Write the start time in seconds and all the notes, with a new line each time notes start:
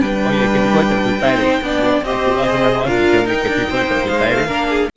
0.00 G3 D4 B4 G5
1.19 C4 D#4 C5
1.61 B3 D4 D5
2.02 C4 G4 C5 D#5
2.44 G#4
2.85 D4 F4 A#4 F5
3.24 D#4 G5
3.47 D4
3.68 C4 C5
3.86 A#3
4.07 G#3 F5
4.29 A3
4.46 A#3 D4 A#4
4.69 G#4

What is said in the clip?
Oye, ¿qué tipo de triatleta eres? Yo aquí voy a hacer una nueva sección de qué tipo de triatleta eres.